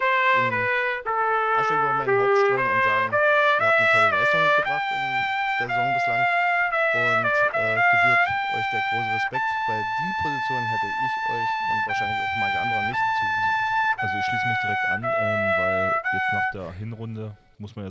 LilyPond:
\new Staff \with { instrumentName = "trumpet" } { \time 4/4 \tempo 4 = 116 c''4 b'4 a'2 | g'4 c''4 d''4 e''4 | d''4 g''2 f''4~ | f''4 e''4 d''8 e''8 f''4 |
g''2 a''2~ | a''2. g''4~ | g''4 a''2 fis''4~ | fis''4 e''2 fis''4 | }